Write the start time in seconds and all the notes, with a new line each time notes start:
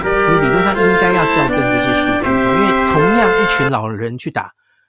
0.00 G3 G4 A#4 D5
0.41 E5
0.74 A3 F4 C5 F5
1.12 E4 A5
1.46 B3 D4 D5 G5
2.23 C4 G4 C5 E5
2.95 A3 A4 F5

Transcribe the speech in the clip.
你理论上应该要校正这些数据齁，因为同样一群老人去打，